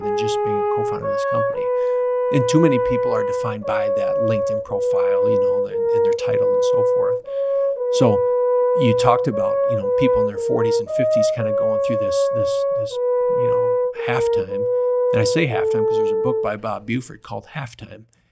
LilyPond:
\new Staff \with { instrumentName = "horn" } { \time 4/4 \tempo 4 = 116 gis'2 cis''4 b'4~ | b'2. cis''4~ | cis''4 b'2 ais'4 | b'2 cis''4 b'4~ |
b'2 cis''4 b'4 | ais'4 dis''4 cis''2~ | cis''4 b'2 ais'4 | b'2 a'2 | }